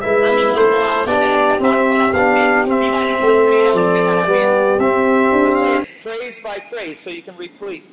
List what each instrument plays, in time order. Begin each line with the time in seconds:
0.00 tuba G#3, trombone E4, horn B4, trumpet E5
0.54 tuba A3, horn A4, trumpet C5
1.05 tuba B3, trombone D4, horn G4, trumpet D5
1.59 trombone C4, tuba C4, trumpet E5
2.12 tuba B3, trombone D4, trumpet F5
2.65 tuba C4, trombone C4, trumpet E5
3.21 tuba A3, horn A4
3.73 tuba F3, trumpet D5
4.25 tuba G3, trombone B3, horn G4
4.77 tuba C4, trombone C4, trumpet E5
5.31 tuba D4
5.54 trumpet F5